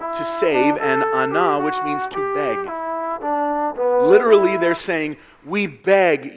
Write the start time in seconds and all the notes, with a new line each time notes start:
0.00 E4
0.51 D4
0.79 A4
1.30 G4
1.58 F#4
2.14 G4
2.67 E4
3.21 D4
3.76 B3
4.27 E4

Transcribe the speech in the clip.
to save, and ana, which means to beg. Literally, they're saying, We beg